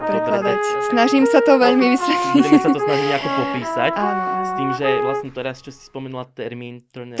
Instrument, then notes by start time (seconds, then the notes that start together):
trombone
0.00 D#4
0.40 G#4
1.20 A#4
1.62 G#4
1.79 F#4
1.99 F4
2.38 F#4
2.78 G#4
3.21 C#4
3.61 E4
4.01 F#4
4.84 G#4